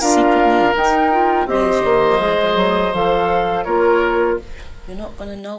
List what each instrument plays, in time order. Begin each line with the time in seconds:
0.00 bassoon D4, clarinet F4, oboe A#4, flute F5
0.75 clarinet D#4, bassoon D#4, flute G5
1.11 clarinet F4
1.46 bassoon C4, clarinet G4, oboe C5, flute D#5
1.84 bassoon A#3
2.19 bassoon G#3, clarinet G#4
2.55 bassoon F#3
2.93 bassoon F3, clarinet A4, flute F5
3.64 bassoon A#3, clarinet F4, oboe A#4, flute C#5